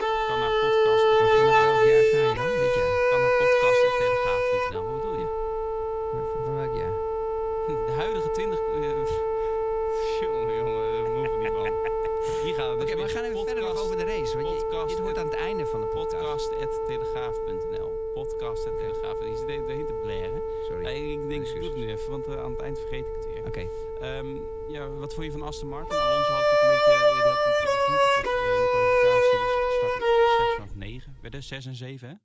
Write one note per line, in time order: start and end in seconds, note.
0.00 2.35 A4
2.36 4.72 B4
4.73 25.90 A4
25.90 27.65 D5
27.65 28.24 C#5
28.25 29.99 B4
29.99 30.58 A#4